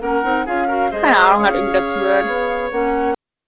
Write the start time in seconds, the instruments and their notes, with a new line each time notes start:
0.00 bassoon A#3, clarinet C#4, oboe A#4, flute F#5
0.23 bassoon C4, clarinet D#4
0.45 bassoon C#4, clarinet F4, oboe G#4, flute F5
0.67 clarinet F#4, oboe A#4
0.90 bassoon G#3, clarinet G#4, oboe C5, flute D#5
1.33 bassoon C#4, oboe C#5, flute F5
2.26 bassoon B3
2.71 bassoon A#3, clarinet C#4, flute F#5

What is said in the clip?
Keine Ahnung, hat irgendwie dazu gehört.